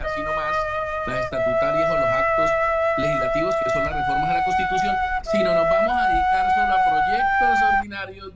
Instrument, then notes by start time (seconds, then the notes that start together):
flute
0.02 D#5
1.30 E5
3.90 F#5
5.26 E5
5.87 F#5
7.17 G5